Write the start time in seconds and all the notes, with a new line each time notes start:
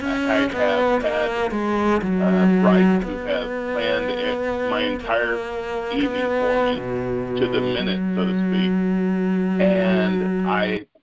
0.00 C#4
0.52 B3
1.01 A#3
1.51 G#3
2.01 F#3
3.02 B3
5.00 A#3
6.01 B3
6.76 B2
7.78 F#3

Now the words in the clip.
I have had uh, brides who have planned it, my entire evening for me to the minute, so to speak, and I